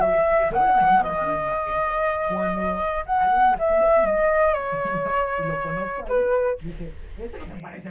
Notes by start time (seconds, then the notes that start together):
0.00 E5
0.52 F#5
1.02 D#5
3.06 F#5
3.58 E5
4.06 D#5
4.53 C#5
6.08 B4